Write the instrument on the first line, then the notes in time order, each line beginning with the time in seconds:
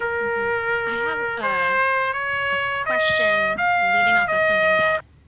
trumpet
0.00 A#4
1.42 C5
2.13 C#5
2.85 D#5
3.57 F5
4.27 D#5